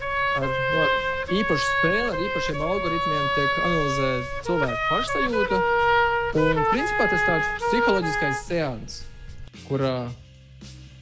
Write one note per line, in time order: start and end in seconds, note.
0.00 0.41 C#5
0.41 1.26 C5
1.27 2.11 C#5
2.11 2.52 C5
2.52 4.42 C#5
4.45 4.66 A#4
4.67 5.07 D#5
5.07 5.28 C#5
5.31 5.48 B4
5.48 6.32 A#4
6.36 6.55 B4
6.55 6.76 A4
6.76 7.60 G#4
7.60 8.01 A#4
8.01 8.43 G#4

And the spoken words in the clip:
ar, nu, ar īpašu spēli, ar īpašiem algoritmiem tiek analizēta cilvēka pašsajūta. Un principā tas ir tāds psiholoģiskais seans, kurā